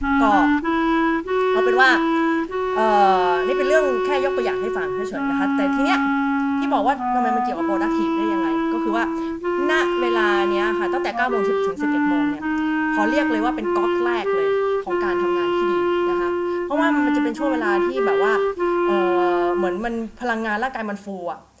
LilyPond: \new Staff \with { instrumentName = "clarinet" } { \time 4/4 \tempo 4 = 97 cis'8 d'8 e'4 fis'4 e'4 | fis'1~ | fis'16 cis'2. b8.~ | b16 e'2. f'8.~ |
f'2 ais16 g'8. d'4 | dis'2 f'4 g'4 | f'2. d'4 | dis'8 f'8 g'4 f'2 | }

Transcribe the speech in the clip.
ก็เอาเป็นว่าเออนี่เป็นเรื่องแค่ยกตัวอย่างให้ฟังเฉยๆนะคะแต่ทีเนี้ย ที่บอกว่าทำไมมันเกี่ยวกับ productive ได้ยังไง ก็คือว่า ณเวลาเนี้ยค่ะตั้งแต่9โมงถึง 11โมงเนี่ย ขอเรียกเลยว่าเป็นก๊อกแรกเลยของการทำงานที่ดีนะคะเพราะว่ามันจะเป็นช่วงเวลาที่แบบว่าเเหมือนมันพลังงานร่างกายมันฟูอะ